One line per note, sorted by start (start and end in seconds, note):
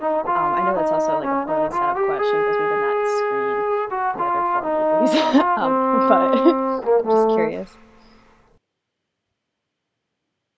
0.00 0.24 D#4
0.26 0.75 F4
0.75 1.22 D#4
1.22 1.46 C#4
1.46 1.71 D#4
1.71 1.95 F4
1.95 2.18 G4
2.18 3.89 G#4
3.90 4.14 F#4
4.18 4.63 F4
4.63 5.36 D#4
5.36 5.60 F4
5.60 6.82 C4
6.83 7.03 A#3
7.03 7.52 A3